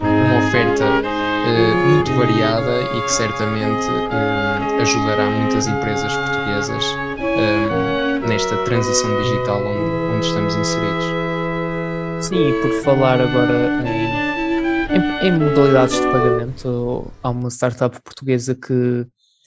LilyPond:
<<
  \new Staff \with { instrumentName = "oboe" } { \time 4/4 \tempo 4 = 117 gis'4. ais'8 c''4 cis''4 | dis''4 f''2 dis''4 | f''4 dis''2 f''4~ | f''4 cis''4 gis''4 fis''4 |
e''4 dis''4. e''4.~ | e''1 | cis''4 fis''2 a''4~ | a''8 g''8 fis''4 e''4 d''4 | }
  \new Staff \with { instrumentName = "saxophone" } { \time 4/4 dis'4 f'8 g'8 gis'2~ | gis'4 cis''2 gis'4~ | gis'1~ | gis'2 cis''2 |
ais'4 b'2.~ | b'1 | a'1~ | a'2~ a'8 g'8 fis'4 | }
  \new Staff \with { instrumentName = "viola" } { \time 4/4 c'4 cis'4 dis'4 f'4 | dis'4 gis'2. | cis'2 c'4 cis'4~ | cis'2 e'4 cis'4 |
fis'2. gis'4~ | gis'1 | e'4 d'2 e'8 d'8 | e'4 d'4 cis'4 d'8 fis'8 | }
  \new Staff \with { instrumentName = "tuba" } { \time 4/4 gis,4 gis2 f4 | c4 cis4 cis'4 c'4 | cis'4 gis2 cis4~ | cis2 cis'4 ais4 |
fis4 b4 b,4 e4~ | e1 | a4 d4 d'4 cis'4~ | cis'4 d'4 a4 b8 a8 | }
>>